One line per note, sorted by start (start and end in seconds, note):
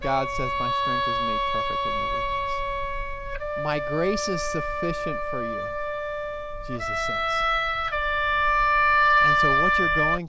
0.01 3.39 C#5
3.39 6.78 D5
6.79 7.91 E5
7.91 10.17 D5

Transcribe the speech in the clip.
God says, My strength is made perfect in your weakness. My grace is sufficient for you, Jesus says. And so, what you're going